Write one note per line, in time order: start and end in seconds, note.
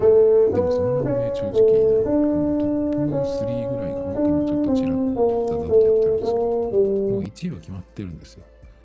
0.00 0.51 A3
0.52 1.04 B3
1.04 1.52 C#4
1.52 2.04 A3
2.05 3.08 D4
3.11 4.14 C#4
4.15 4.66 D4
4.66 5.16 C4
5.16 5.68 A#3
5.68 6.20 A3
6.22 6.71 A#3
6.71 7.23 G3